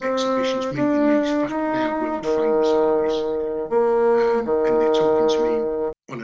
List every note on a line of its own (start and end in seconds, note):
0.00 0.74 C4
0.75 1.48 D4
1.48 2.22 D#4
2.22 3.69 D#3
3.69 4.43 A#3
4.44 5.92 D#3